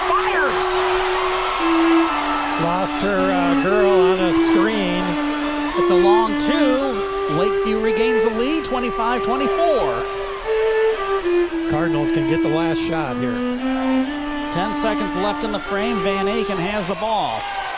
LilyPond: \new Staff \with { instrumentName = "viola" } { \time 4/4 \tempo 4 = 115 fis'2. e'4 | d'2 cis'4 fis'4 | e'4 d'2 f'4 | d'4 g'2 a'4 |
g'1 | a'4 g'8 f'8 e'2~ | e'4 b4 c'4 d'4~ | d'2 g'2 | }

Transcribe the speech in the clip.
fires. Lost her uh, girl on a screen. It's a long two. Lakeview regains the lead, 25 24. Cardinals can get the last shot here. 10 seconds left in the frame. Van Aken has the ball.